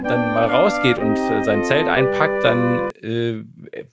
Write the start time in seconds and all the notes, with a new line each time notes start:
0.00 B3 D4 D5 G5
0.48 F5
0.97 C4 D#4 G4 D#5
1.47 F4 A4
1.93 G3 G4 B4 D5
2.41 F4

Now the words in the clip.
dann mal rausgeht und äh, sein Zelt einpackt, dann äh,